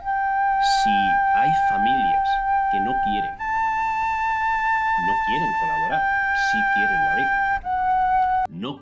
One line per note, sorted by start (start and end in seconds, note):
0.00 3.38 G5
3.38 5.90 A5
5.90 7.59 G5
7.63 8.45 F#5